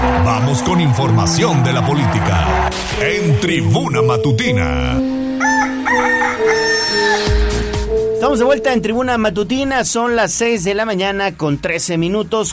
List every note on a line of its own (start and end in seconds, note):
0.00 0.97 B3
0.97 2.44 E3
2.44 2.93 F#3
2.94 3.43 G#3
3.44 3.92 E3
3.92 4.41 A3
4.43 4.90 B3
4.90 5.89 C4
5.90 6.37 B3
6.37 6.86 A3
6.88 7.86 G#3
7.86 8.85 A3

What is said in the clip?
Vamos con información de la política. En Tribuna Matutina. Estamos de vuelta en Tribuna Matutina, son las 6 de la mañana con 13 minutos.